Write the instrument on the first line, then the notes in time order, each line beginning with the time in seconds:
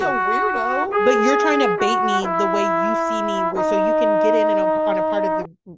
trombone
0.00 F#4
0.92 G#4
1.78 F#4
2.24 E4
3.55 D#4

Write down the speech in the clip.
be a weirdo. But you're trying to bait me the way you see me, so you can get in and on, on a part of the